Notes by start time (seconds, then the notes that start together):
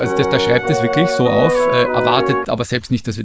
0.00 F#3 C#4 A#4 F#5
0.62 A#3 F#4 C#5
1.24 B3 B4 D#5
1.54 E4 C#5
1.84 D#4 F#4 B4
2.13 A#3 C#4 C#5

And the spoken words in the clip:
Also das, da schreibt es wirklich so auf, äh, erwartet aber selbst nicht, dass wir